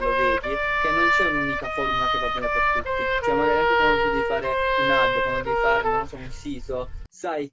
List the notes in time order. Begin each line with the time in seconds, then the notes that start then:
0.00 C5
0.42 D5
1.63 D#5
2.41 D5
2.84 C5
3.22 A#4
4.43 C5
5.45 A#4
5.83 A4